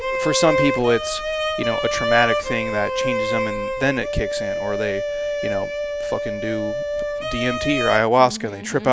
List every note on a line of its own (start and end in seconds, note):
0.00 0.80 C5
0.84 1.63 D#5
1.63 2.43 D5
2.43 4.01 C5
4.01 7.21 D5
7.21 8.01 D#5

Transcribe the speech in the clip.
for some people it's, you know, a traumatic thing that changes them and then it kicks in, or they, you know, fucking do DMT or ayahuasca and they trip mm-hmm.